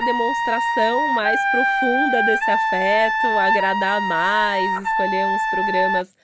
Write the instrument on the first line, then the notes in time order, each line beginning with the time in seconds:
trumpet
0.00 A#5
1.23 G5
2.41 A5
3.59 A#5
4.84 A5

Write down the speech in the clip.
demonstração mais profunda desse afeto, agradar mais, escolher uns programas